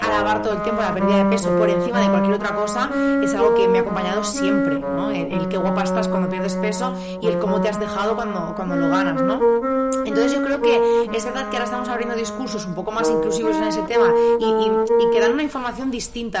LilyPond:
\new Staff \with { instrumentName = "bassoon" } { \time 4/4 \tempo 4 = 125 gis,4 gis4 g4 f4 | g4 gis4 cis'4 ais4 | gis4 cis'4 cis4 fis4~ | fis2. f8 fis8 |
gis2 cis'4 c'8 ais8 | c'4 cis'4 ais4 gis4~ | gis2. dis4 | dis'4 ais4 a4 ais4 | }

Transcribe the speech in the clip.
alabar todo el tiempo la pérdida de peso por encima de cualquier otra cosa es algo que me ha acompañado siempre, ¿no? El, el qué guapa estás cuando pierdes peso y el cómo te has dejado cuando, cuando lo ganas, ¿no? Entonces yo creo que es verdad que ahora estamos abriendo discursos un poco más inclusivos en ese tema y, y- y que dan una información distinta